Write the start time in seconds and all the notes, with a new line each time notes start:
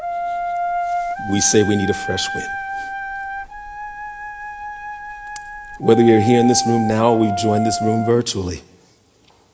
0.00 F5
1.14 G5
3.48 G#5
5.80 G5
6.96 F5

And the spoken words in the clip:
we say we need a fresh wind. Whether you're here in this room now or we've joined this room virtually,